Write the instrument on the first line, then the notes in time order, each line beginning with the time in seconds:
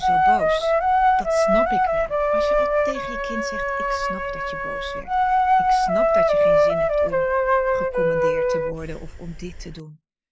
flute
0.00 F#5
0.39 D#5
0.60 E5
0.80 F#5
1.24 E5
1.65 F#5
1.86 E5
2.09 D5
2.93 C#5
5.04 F#5
5.88 E5
6.28 D5
6.69 E5
6.89 D5
7.11 C5
7.92 B4